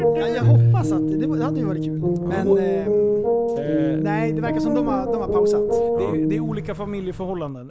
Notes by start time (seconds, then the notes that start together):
0.00 A#3
0.40 A#2
0.79 D#3
2.02 F3
2.45 G3
2.83 G#3
3.23 A#3
3.64 D#3
4.45 D#4
4.66 D4
4.87 C4
5.05 A#3
5.27 G#3
5.68 A#3
6.07 D#3